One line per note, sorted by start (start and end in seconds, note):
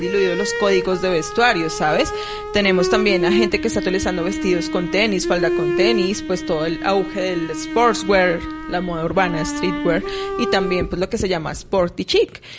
0.00 0.87 A#4
0.89 2.62 G#4
2.62 3.06 F#4
3.07 3.50 F4
3.50 5.23 D#4
5.23 6.09 F4
6.09 9.13 D#4
9.16 10.01 D4
10.01 10.88 G4